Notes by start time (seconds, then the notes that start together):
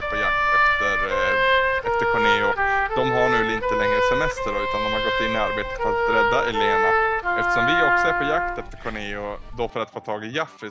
0.00 D5
1.09 C5
1.83 A#4
2.56 G4
2.89 A4
3.61 B4
4.36 C5
5.79 A#4
6.53 A4
7.23 F4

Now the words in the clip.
på jakt efter, eh, efter Corneo. De har nu inte längre semester då, utan de har gått in i arbetet för att rädda Elena. Eftersom vi också är på jakt efter Corneo, då för att få tag i Jaffrey,